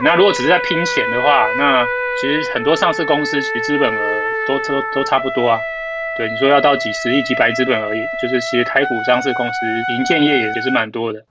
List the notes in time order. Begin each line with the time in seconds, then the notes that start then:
0.00 B4
2.54 A4
5.16 E5
8.80 F#5